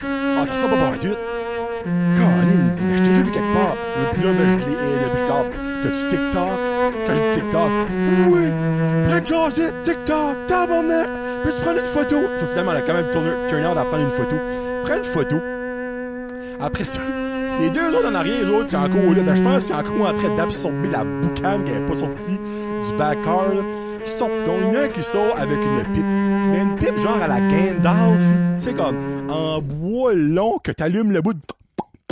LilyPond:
\new Staff \with { instrumentName = "cello" } { \time 4/4 \tempo 4 = 65 cis'8 c'8 ais4 f4 fis8 gis8 | ais8 fis8 b4 cis'4 b8 a8 | gis8 fis8 e4 b2~ | b1~ |
b2~ b16 c'4 cis'8.~ | cis'16 fis4 gis4 cis4.~ cis16 | gis2 a4 ais8 gis8 | g4 gis8 g8 f4 cis4 | }